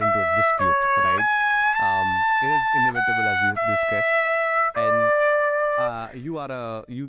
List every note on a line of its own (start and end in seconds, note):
0.00 0.58 E5
0.58 1.17 C#5
1.17 1.74 G#5
1.74 2.93 A5
2.94 3.53 F#5
3.55 4.74 E5
4.75 5.94 D5